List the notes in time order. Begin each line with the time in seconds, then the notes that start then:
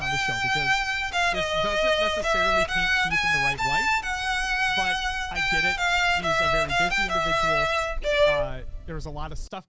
0.00 G5
1.12 F5
1.34 D#5
2.23 E5
2.67 F#5
3.10 G#5
3.58 A5
4.02 F#5
5.35 G5
5.77 F5
6.22 E5
6.69 F5
6.90 G5
7.08 E5
8.03 D5